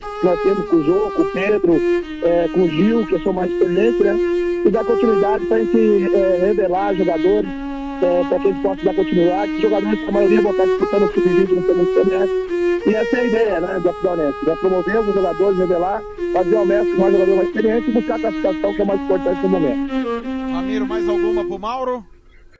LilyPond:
\new Staff \with { instrumentName = "viola" } { \time 4/4 \tempo 4 = 89 gis'4 g'4. f'8 dis'4~ | dis'4 f'2 g'4 | f'2 dis'4 cis'4~ | cis'4 dis'2 f'8 fis'8 |
gis'8 f'8 fis'4. f'8 ais'4 | gis'1 | f'2 dis'2 | cis'4. c'16 ais16 c'4 f'4 | }